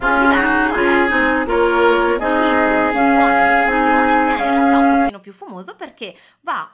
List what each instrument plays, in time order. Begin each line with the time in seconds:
0.00 bassoon C#3, clarinet C#4, oboe F4, flute G#4
0.33 clarinet D#4, oboe F#4
0.73 bassoon C#4, clarinet F4, oboe G#4
1.08 bassoon C4, clarinet D#4
1.46 bassoon A#3, clarinet F4, oboe A#4, flute C#5
2.19 bassoon C4, clarinet D#4, oboe G#4, flute D#5
2.93 bassoon C#4, clarinet C#4, flute F5
3.65 bassoon C4, clarinet D#4, flute G#5
4.36 clarinet C#4, bassoon C#4, flute F5